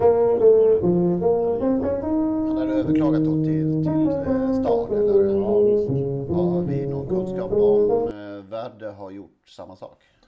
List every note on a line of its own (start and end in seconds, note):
0.00 0.39 A#3
0.39 0.80 A3
0.82 1.21 F3
1.21 1.60 A#3
1.60 1.80 C4
1.82 2.01 C#4
2.01 2.82 D#4
2.85 3.85 D#3
3.85 4.04 D#4
4.04 4.25 C#4
4.25 4.66 C4
4.66 4.86 A#3
4.89 5.08 G#3
5.08 5.45 G3
5.45 5.86 G#3
5.88 6.28 C#3
6.29 6.65 F3
6.65 7.06 C#3
7.09 7.49 F#3
7.50 7.88 G#3
7.88 8.09 A#3